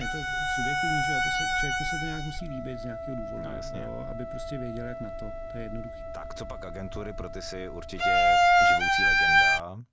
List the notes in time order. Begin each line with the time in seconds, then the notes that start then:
0.00 F#5
2.38 E5
7.99 F5
8.79 G5